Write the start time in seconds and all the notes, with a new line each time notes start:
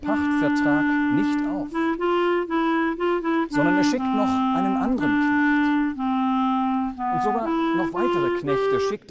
0.02 D4
1.71 E4
1.97 F4
2.46 E4
2.97 F4
3.21 E4
3.50 D4
3.95 C4
4.97 D4
5.95 C4
6.94 B3
7.42 E4
7.92 F4
8.45 G4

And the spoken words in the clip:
Pachtvertrag nicht auf, sondern er schickt noch einen anderen Knecht. Und sogar noch weitere Knechte schickt